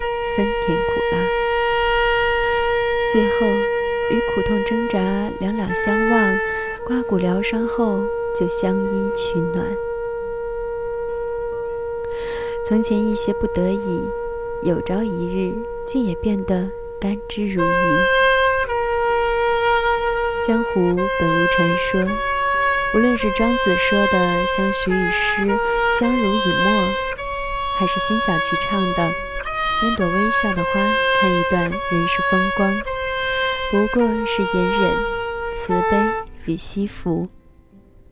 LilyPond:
\new Staff \with { instrumentName = "oboe" } { \time 4/4 \tempo 4 = 53 ais'1~ | ais'4 a'4 ais'2~ | ais'1~ | ais'2.~ ais'8 c''8~ |
c''8 ais'2 c''4 cis''8~ | cis''8 c''4. gis'8 ais'8 c''4 | cis''2 dis''8 cis''8 c''4 | cis''4 c''4 ais'4. a'8 | }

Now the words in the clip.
酸甜苦辣。最后，与苦痛挣扎，两两相望，刮骨疗伤后，就相依取暖。从前一些不得已，有朝一日竟也变得甘之如饴。江湖本无传说，无论是庄子说的“相许以诗，相濡以沫”，还是辛晓琪唱的“拈朵微笑的花，看一段人世风光”，不过是隐忍、慈悲与惜福。